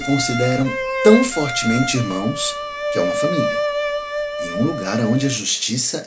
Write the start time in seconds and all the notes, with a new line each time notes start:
0.00 F5
0.64 C5
1.30 F5
1.95 D5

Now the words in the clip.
consideram tão fortemente irmãos que é uma família. Em um lugar onde a justiça